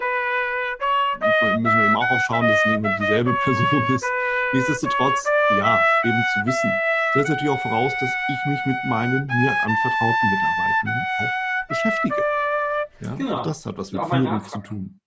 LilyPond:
\new Staff \with { instrumentName = "trumpet" } { \time 4/4 \tempo 4 = 149 b'2 cis''4 dis''4 | e''4 fis''8. e''16 dis''4 e''8 dis''8 | cis''2 b'2 | cis''4 d''4 e''4 fis''4 |
e''2 fis''2~ | fis''2. gis''4 | a''2. fis''4~ | fis''4 e''4 d''2 | }